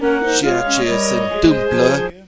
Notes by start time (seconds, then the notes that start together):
0.00 A#3 C#4 A#4 F#5
0.21 D#4 C5
0.41 G#3 F4 C#5 F5
0.66 C#4
0.83 G3 A#4 D#5
1.29 G#3 G#4
1.47 C5
1.67 F3 G#5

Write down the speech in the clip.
ceea ce se întâmplă